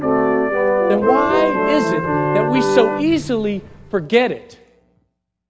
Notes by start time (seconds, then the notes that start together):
0.00 A3 C4 F#4 D5
0.49 G3 B3 G4
0.79 F4
1.00 A3 C4 E4 C5
1.28 G3 B3
1.52 F#3 A3 D4
1.77 E3 E4
2.04 D3 D4 F#4
2.53 G3 G4 B4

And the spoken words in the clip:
then why is it that we so easily forget it?